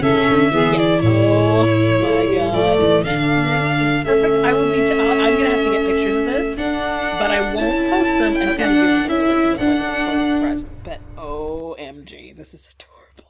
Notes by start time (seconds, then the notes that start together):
0.00 C#3 C#4 A4 E5
0.28 D3
0.50 E3 B3 G#4
0.76 E4 D5
1.00 A2 A4 C#5
2.01 A3
2.26 G3
2.52 F3 A3 D5
2.78 E3
3.03 D3 D4 F5
4.04 A3 C#4 E5
6.57 D4 F#5
7.57 C#4 E4 A5
8.34 G5
8.57 D4 F#5
9.07 C#4 E4 E5
9.57 D4 F#5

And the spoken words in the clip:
blue shirt. yeah. Oh my god. This is perfect. I will be. T- I'm gonna have to get pictures of this, but I won't post them until Okay. you give them to Lily, because otherwise it'll spoil the surprise. But OMG, this is adorable.